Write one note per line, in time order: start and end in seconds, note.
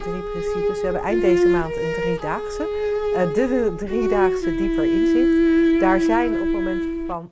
0.00 1.09 G#4
1.09 1.64 F4
1.65 2.19 A#4
2.19 3.84 G#4
3.87 4.41 F#4
4.41 7.15 E4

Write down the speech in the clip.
drie principes. We hebben eind deze maand een driedaagse, eh, de, de driedaagse dieper inzicht. Daar zijn op het moment van